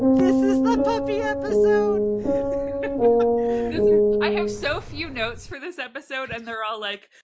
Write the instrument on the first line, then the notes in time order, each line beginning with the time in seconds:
tuba
0.00 C4
0.76 C#4
1.48 G#3
2.24 C#4
2.98 A#3
3.76 G#3